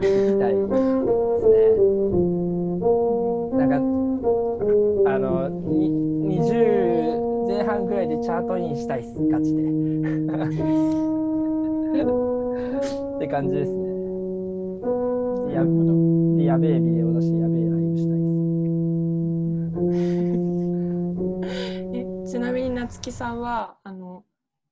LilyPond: \new Staff \with { instrumentName = "tuba" } { \time 4/4 \tempo 4 = 85 g4 c'8 ais8 a8 g8 f4 | ais4 c'4 ais8 gis8 g8 f8 | dis4 ais2.~ | ais4 dis2 dis'4~ |
dis'4 b4 cis'4 fis4~ | fis4 b4 e2~ | e1 | f2 fis2 | }